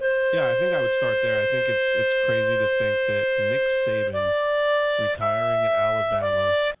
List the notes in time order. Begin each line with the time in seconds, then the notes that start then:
0.00 C5
4.13 D5
5.20 E5
6.21 D5